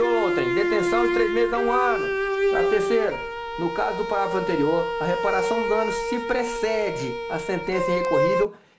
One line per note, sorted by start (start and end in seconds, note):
0.00 1.54 F4
1.55 3.09 G4
3.09 7.71 A#4
7.72 8.45 C5